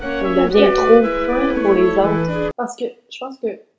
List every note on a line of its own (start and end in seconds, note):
0.00 0.48 A#3
0.00 0.49 C#4
0.00 0.52 C#5
0.00 0.23 F#5
0.23 0.49 E5
0.48 0.73 B3
0.48 1.00 F#4
0.48 1.77 B4
0.48 1.02 D5
0.76 1.01 A3
1.01 1.52 G#3
1.01 2.27 E4
1.01 1.27 E5
1.28 1.53 D5
1.54 2.02 A3
1.54 2.02 C#5
1.77 2.28 A4
2.02 2.51 E3
2.02 2.51 B4
2.27 2.51 D4
2.27 2.51 G#4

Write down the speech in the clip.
on devient trop pour les autres? Parce que je pense que